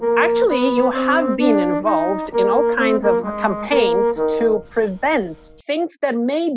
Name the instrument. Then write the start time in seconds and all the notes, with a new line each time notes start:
bassoon
0.00 A#3
0.48 B3
0.92 C4
1.38 D4
1.83 D#4
2.32 A#3
2.77 C4
3.02 A#3
3.22 G#3
3.70 A#3
4.15 D#3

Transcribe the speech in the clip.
Actually, you have been involved in all kinds of campaigns to prevent things that may